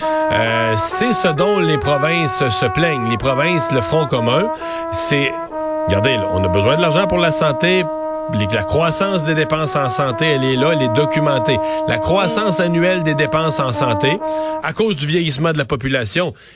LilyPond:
\new Staff \with { instrumentName = "trombone" } { \time 4/4 \tempo 4 = 131 dis'4 e'4 fis'4 gis'4 | fis'2. e'4~ | e'4 dis'4 e'2 | dis'1~ |
dis'1~ | dis'4 fis'4 e'4 dis'4~ | dis'1~ | dis'2 d'4 dis'4 | }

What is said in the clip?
Euh, c'est ce dont les provinces se plaignent. Les provinces, le Front commun, c'est Regardez, là, on a besoin de l'argent pour la santé, la croissance des dépenses en santé, elle est là, elle est documentée. La croissance annuelle des dépenses en santé, à cause du vieillissement de la population,